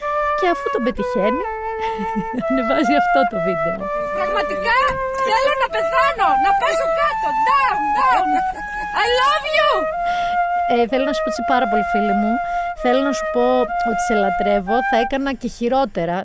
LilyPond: \new Staff \with { instrumentName = "flute" } { \time 4/4 \tempo 4 = 127 d''4 cis''4 b'4 a'4~ | a'4 e''4 f''4 e''4 | d''2 c''2 | e''4 g''4 e''4 a''4 |
gis''4 fis''4 gis''2 | dis''4 f''2 dis''4 | f''2. dis''4~ | dis''4 f''2 g''4 | }